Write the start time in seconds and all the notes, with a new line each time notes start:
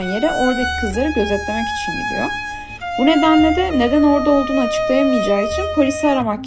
0.00 F#5
0.93 G#5
2.80 F5
3.69 D#5